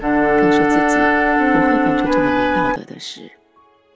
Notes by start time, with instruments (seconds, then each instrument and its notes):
0.00 bassoon D3, clarinet D4, oboe A4, flute F#5
0.68 bassoon D4
1.38 bassoon C4
2.04 bassoon B3, oboe B4, flute G#5